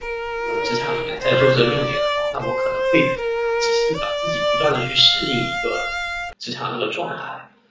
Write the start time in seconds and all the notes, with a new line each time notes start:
0.01 A#4
1.19 C5
1.56 D5
2.41 C5
3.16 A#4
3.94 D5
4.74 F5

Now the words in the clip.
呃职场里面再做这六年，那我可能会只是把自己不断的去适应一个职场那个状态，